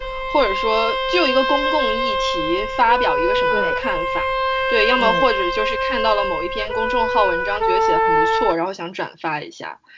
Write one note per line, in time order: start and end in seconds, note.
0.00 2.86 C5
2.87 3.81 B4
3.81 6.67 C5
6.68 7.59 B4
7.59 8.54 A4